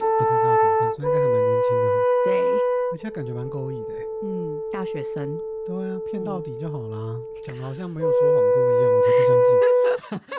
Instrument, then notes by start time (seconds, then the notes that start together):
horn
0.00 A4
1.02 B4
2.98 A4
8.00 B4